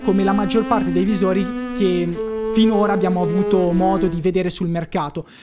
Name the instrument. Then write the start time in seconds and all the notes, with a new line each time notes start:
viola
0.00 C4
1.06 B3
2.14 A3
3.17 G#3
3.67 E3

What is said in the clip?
come la maggior parte dei visori che finora abbiamo avuto modo di vedere sul mercato.